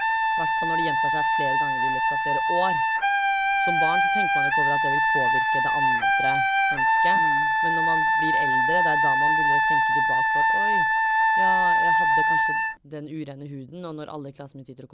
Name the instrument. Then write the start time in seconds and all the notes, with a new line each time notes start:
trumpet
0.00 A5
3.01 G5
4.50 A5
6.01 G5
6.76 A5